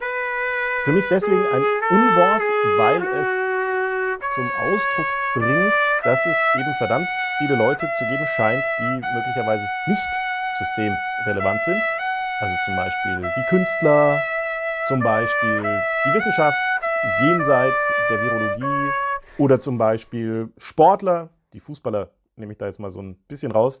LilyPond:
\new Staff \with { instrumentName = "trumpet" } { \time 4/4 \tempo 4 = 100 b'2 gis'4 a'4 | gis'4 fis'2 cis''4~ | cis''4 d''4 e''4 fis''4~ | fis''4 e''2 fis''4~ |
fis''2. e''4 | fis''2 e''2~ | e''4 d''4 e''4 fis''4 | e''4 d''2 cis''4 | }